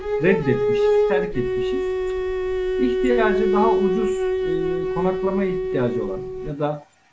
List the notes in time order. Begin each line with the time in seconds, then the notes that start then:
0.00 G#4
0.22 A4
0.42 G#4
1.33 F#4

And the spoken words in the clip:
reddetmişiz, terk etmişiz. İhtiyacı daha ucuz e, konaklama ihtiyacı olan ya da